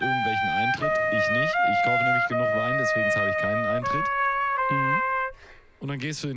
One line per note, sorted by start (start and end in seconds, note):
0.00 0.76 G5
0.80 1.53 D#5
1.53 2.29 F5
2.30 3.81 D#5
3.81 4.57 C#5
4.57 5.33 C5